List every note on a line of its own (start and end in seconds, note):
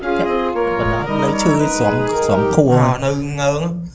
0.00 0.27 C#4
0.00 1.04 F4
0.00 0.55 G#4
0.00 0.24 F5
0.24 0.53 C4
0.24 0.50 D#5
0.53 0.78 A#3
0.53 1.81 A#4
0.53 1.05 C#5
0.78 1.04 G#3
1.05 1.56 G3
1.05 2.62 D#4
1.05 1.31 D#5
1.31 1.57 C#5
1.56 2.09 G#3
1.56 2.10 B4
1.81 2.33 G#4
2.10 2.64 D#3
2.10 2.62 A#4
2.35 2.61 G4